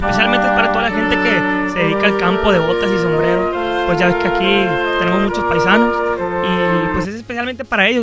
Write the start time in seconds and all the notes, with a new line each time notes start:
0.00 G3 A#3 D4 G4
0.84 F#3 D4 A4 D5
1.75 G3 G4 A#4
2.21 A3
2.63 A#3 F4
3.09 D#5
3.51 A3 C5 F5
3.97 A#4
4.42 C5
4.84 D#5
5.28 A#3 A#4 D5
6.16 F3 A4 C5
6.63 D#4